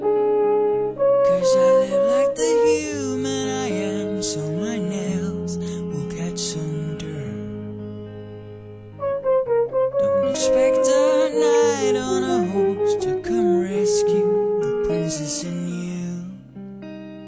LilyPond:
\new Staff \with { instrumentName = "horn" } { \time 4/4 \tempo 4 = 127 gis'2 cis''4 c''4 | cis''4 ais'4 gis'2~ | gis'1~ | gis'1~ |
gis'2. cis''8 c''8 | ais'8 c''8 cis''4 c''2 | ais'4 gis'8 fis'8 f'8 g'8 gis'8 fis'8 | f'4 gis'2. | }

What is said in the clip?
Cause I live like the human I am, so my nails will catch some dirt. Don't expect a knight on a horse to come rescue the princess in you.